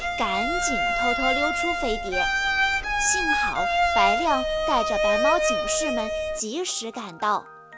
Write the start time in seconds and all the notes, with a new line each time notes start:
0.00 F5
2.10 G5
2.83 G#5
3.55 F5
4.26 D#5